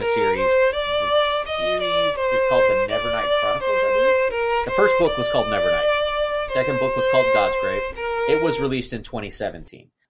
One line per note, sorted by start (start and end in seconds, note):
0.00 0.36 A#4
0.36 0.72 C5
0.72 1.45 D5
1.46 1.79 D#5
1.79 2.16 D5
2.16 2.88 C5
2.89 3.60 D5
3.60 4.30 C5
4.30 4.66 A#4
4.68 5.04 C5
5.05 6.48 D5
6.48 7.93 C5
7.96 8.68 A#4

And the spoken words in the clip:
a series. The series is called the Nevernight Chronicles, I believe. The first book was called Nevernight. Second book was called Godsgrave. It was released in 2017.